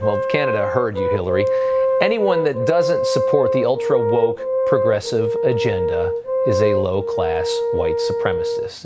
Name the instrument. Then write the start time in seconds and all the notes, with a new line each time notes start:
horn
0.00 C5
0.93 B4
1.27 C5
2.17 B4
2.52 C5
3.74 A#4
4.37 C5
5.03 A#4
6.24 C5
6.91 A#4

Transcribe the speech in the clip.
Well, Canada heard you, Hillary. Anyone that doesn't support the ultra woke progressive agenda is a low class white supremacist.